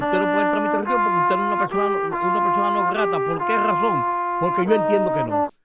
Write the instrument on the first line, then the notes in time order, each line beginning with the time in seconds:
trombone
0.00 D4
0.85 F4
1.70 G4
2.12 F4
2.95 G4
3.39 F4
4.66 D#4
5.28 D4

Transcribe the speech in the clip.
Usted no puede entrar a mi territorio porque usted es una persona, una persona no grata. ¿Por qué razón? Porque yo entiendo que no